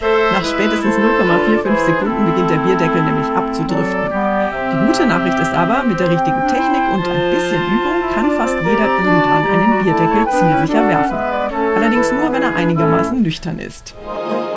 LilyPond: <<
  \new Staff \with { instrumentName = "flute" } { \time 4/4 \tempo 4 = 146 e''2 c''4 b'8 c''16 d''16 | c''4 a'2.~ | a'4 d''2 e''4~ | e''2~ e''16 c''8. g''4~ |
g''4 a''2.~ | a''4 ais''4 a''4 ais''4 | a''4 g''4 fis''4 e''8 d''8 | cis''4 b'2 a'4 | }
  \new Staff \with { instrumentName = "oboe" } { \time 4/4 c''4 b'4 a'2 | gis'4 e'2.~ | e'4 a'4 g'2~ | g'1 |
c''1 | d''1~ | d''8 cis''8 b'4 a'4 b'4 | a'2 gis'4 e'4 | }
  \new Staff \with { instrumentName = "clarinet" } { \time 4/4 a'4 e'2 f'4 | e'8. d'16 c'2.~ | c'2 b4 c'4~ | c'2.~ c'8 d'8 |
e'4 f'2.~ | f'4 g'4 fis'4 g'8 fis'8 | e'4 d'8 e'8 fis'8 cis'8 b4 | cis'8 d'8 e'8 b8 e'8 d'8 cis'4 | }
  \new Staff \with { instrumentName = "bassoon" } { \time 4/4 a4 gis4 a4 d4 | e4 a2.~ | a4 fis4 g4 c4~ | c2 c'2~ |
c'4 f2 f'8 e'8 | d'8 c'8 ais8 c'8 d'4 g4 | a4 b8 cis'8 d'4 gis4 | a4 e2 a,4 | }
>>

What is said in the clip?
Nach spätestens 0,45 Sekunden beginnt der Bierdeckel nämlich abzudriften. Die gute Nachricht ist aber, mit der richtigen Technik und ein bisschen Übung kann fast jeder irgendwann einen Bierdeckel zielsicher werfen. Allerdings nur, wenn er einigermaßen nüchtern ist.